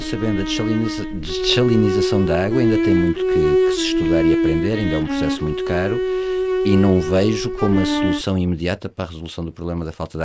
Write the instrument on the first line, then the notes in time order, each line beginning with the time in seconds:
viola
0.00 D#4
1.27 F#4
2.51 E4
3.16 F#4
3.76 E4
4.73 D#4
5.06 C#4
5.38 F#4
7.58 G4
7.72 D4